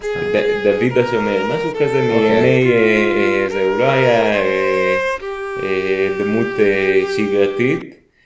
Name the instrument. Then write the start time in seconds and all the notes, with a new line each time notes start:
violin
0.01 G#4
0.89 A#4
1.74 A4
2.63 F4
3.50 A#4
4.32 C5
5.20 G4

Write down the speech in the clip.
סתם. ד- דוד השומר, משהו כזה אוקיי. מימי, אה, אה, זה, הוא לא היה אה, אה, דמות אה, שגרתית.